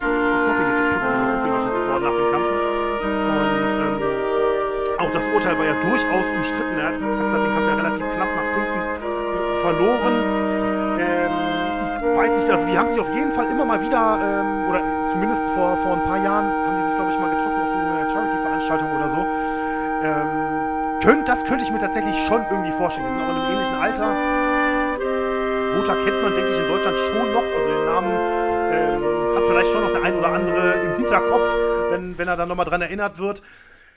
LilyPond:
<<
  \new Staff \with { instrumentName = "flute" } { \time 4/4 \tempo 4 = 60 ais'4 c''4 d''4 dis''4 | d''4 c''2 ais'4 | c''4 d''4 dis''4 f''4~ | f''4 g''2.~ |
g''1~ | g''1~ | g''4 dis''2. | f''4 d''4 dis''4 d''4 | }
  \new Staff \with { instrumentName = "oboe" } { \time 4/4 f'4. dis'8 ais'2~ | ais'4 gis'2 ais'4 | gis'4 ais'2 c''4 | ais'1~ |
ais'1~ | ais'2. c''4 | d''4 c''2.~ | c''4 ais'4. a'8 ais'4 | }
  \new Staff \with { instrumentName = "clarinet" } { \time 4/4 d'4 c'8. f'4~ f'16 dis'4 | g'4 dis'2.~ | dis'4 f'4 dis'2 | d'4 dis'2.~ |
dis'1~ | dis'1 | d'4 g'2. | f'1 | }
  \new Staff \with { instrumentName = "bassoon" } { \time 4/4 ais4 a4 ais8 gis8 g4 | dis4 gis2 g4 | gis2 g4 gis4 | ais4 dis2.~ |
dis1~ | dis2 dis'4 c'4 | b4 c'2~ c'8 ais8 | a4 ais4 f4 ais4 | }
>>